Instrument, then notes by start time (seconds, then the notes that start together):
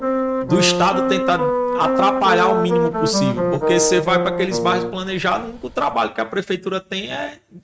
bassoon
0.00 C4
0.48 F3
0.90 C4
1.36 B3
1.81 C4
2.23 A3
2.68 A#3
2.92 A3
3.11 G3
3.35 F3
3.59 D#3
4.04 F3
4.48 A#2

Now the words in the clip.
do Estado tentar atrapalhar o mínimo possível. Porque você vai para aqueles bairros planejados, o único trabalho que a prefeitura tem é